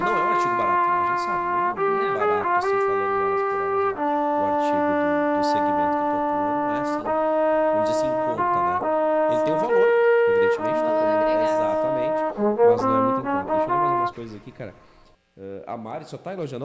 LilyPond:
\new Staff \with { instrumentName = "trombone" } { \time 4/4 \tempo 4 = 136 f'1 | g'4 gis'8 f'8 g'2~ | g'4 d'2.~ | d'1 |
dis'2. f'4 | dis'2 ais'2 | dis'1 | gis8 ais8 c'4 cis'8 dis'8 f'4 | }